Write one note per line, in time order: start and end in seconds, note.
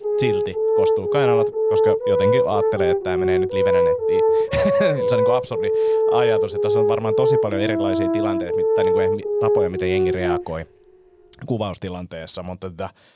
0.00 0.50 G#4
0.52 1.01 A4
1.01 1.51 G#4
1.52 1.99 A4
1.99 2.49 B4
2.51 2.75 A4
2.75 3.00 G4
3.00 3.49 F#4
3.49 3.98 B4
3.98 4.48 A4
4.48 4.95 C#5
4.95 5.45 B4
5.51 6.50 A4
6.50 6.99 G#4
7.01 7.47 A4
7.47 8.45 E4
8.45 9.20 A4
9.21 9.70 G#4
9.71 10.19 F#4
10.19 10.44 F4